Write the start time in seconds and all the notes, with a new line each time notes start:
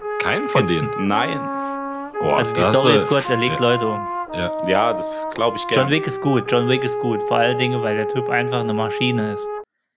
0.00 G#4
1.08 C#4
2.13 G#4
3.23 F4
4.28 D#4
5.37 F4
5.91 G4
6.44 G#4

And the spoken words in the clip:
Keinen von denen. Nein. Oh, Also die Story du- ist kurz, er legt ja, Leute um. Ja. Ja, das glaube ich John gerne. Wick ist gut, John Wick ist gut. Vor allen Dingen, weil der Typ einfach eine Maschine ist.